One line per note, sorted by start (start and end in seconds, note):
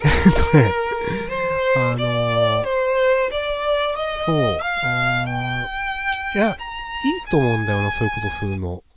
0.00 1.28 A#4
1.28 1.94 C5
1.98 2.64 D5
2.64 3.30 C5
3.31 3.95 D5
3.95 4.61 D#5
4.61 5.25 F5
5.25 6.57 G5
6.58 7.24 A#5
7.26 8.58 G#5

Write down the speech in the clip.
えっとね、あのーそう、いや、いいと思うんだよな、そういうことするの。